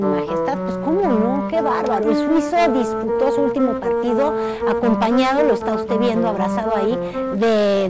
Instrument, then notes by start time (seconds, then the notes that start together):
bassoon
0.00 D3
0.25 E3
0.52 F#3
1.02 G3
1.52 A3
2.02 D4
2.55 A3
3.06 A#3
3.55 C4
3.82 A#3
4.05 A3
4.59 A#3
4.82 G3
5.10 C4
5.36 A#3
5.59 A3
5.87 G3
6.12 F3
6.36 G3
6.63 A3
6.88 F3
7.12 C4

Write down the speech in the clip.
majestad, pues cómo no, qué bárbaro. El suizo disputó su último partido acompañado, lo está usted viendo abrazado ahí, de